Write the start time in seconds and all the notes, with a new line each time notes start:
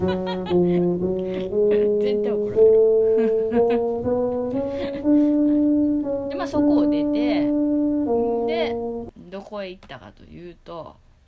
0.00 F#3
0.49 F3
1.01 F#3
1.50 G#3
2.54 A3
3.53 A#3
4.04 B3
4.52 C#4
5.03 D4
6.03 C#4
6.55 D4
8.06 A#3